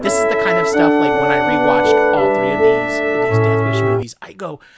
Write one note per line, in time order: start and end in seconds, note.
0.00 0.73 C#4
0.00 0.73 E4
0.00 1.46 A4
0.00 0.73 E5
0.73 1.09 D4
0.73 3.28 D4
0.73 2.16 F#5
1.12 1.45 C#4
1.45 1.82 B3
1.45 2.56 B4
1.84 2.17 A3
2.16 2.53 G3
2.16 3.99 E5
2.56 3.29 A3
2.56 3.66 A4
3.28 4.03 A2
3.28 4.01 C#4
3.70 4.03 G4